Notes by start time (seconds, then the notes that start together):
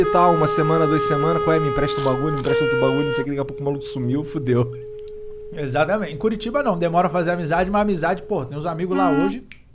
0.01 G#4
2.44 A#4
3.25 G#4
8.90 C#4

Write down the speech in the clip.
e tal, uma semana, duas semanas, qual é? Me empresta o bagulho, me empresta outro bagulho, não sei o que, daqui a pouco o maluco sumiu, fudeu. Exatamente. Em Curitiba não, demora a fazer amizade, mas amizade, pô, tem uns amigos lá hoje